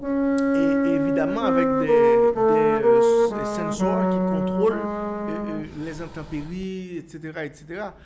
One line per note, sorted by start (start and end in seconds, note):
0.00 1.39 C#4
1.39 1.85 C4
1.85 2.32 A#3
2.34 2.81 A3
2.81 3.28 A#3
3.29 3.75 G#3
3.78 4.67 F#3
4.67 5.61 G#3